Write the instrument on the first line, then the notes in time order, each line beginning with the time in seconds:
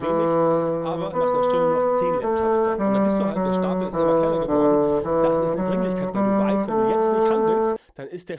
bassoon
0.00 E3
1.12 B3
2.21 A3
2.77 G3
3.34 F#3
3.91 E3
4.46 D3
5.03 E3
5.56 F#3
6.13 G3
6.67 A3